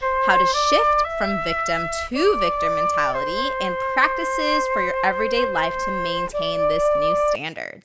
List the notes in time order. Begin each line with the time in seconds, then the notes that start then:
0.01 C5
0.53 D5
1.04 E5
2.14 D5
3.13 C5
6.32 D5